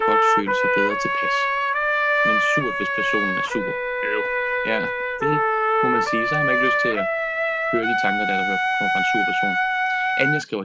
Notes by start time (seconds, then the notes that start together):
0.00 A4
0.46 B4
0.89 C#5
1.74 D5
2.60 C#5
3.50 B4
5.21 A4
6.06 D5
6.95 E5
7.82 F#5